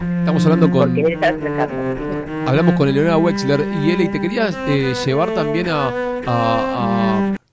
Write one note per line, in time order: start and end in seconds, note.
0.00 1.12 F3
1.13 1.41 D#3
1.41 1.68 D3
1.68 1.97 C3
1.98 2.26 D3
2.26 2.53 D#3
2.53 2.81 F3
2.84 4.51 G3
4.51 4.80 C4
4.81 5.08 B3
5.08 5.64 A3
5.66 6.23 B3
6.25 6.78 C4
6.78 7.35 G3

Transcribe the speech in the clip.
Estamos hablando con. estar acercando. Hablamos con Eleonora Wexler y él, y te quería eh, llevar también a, a,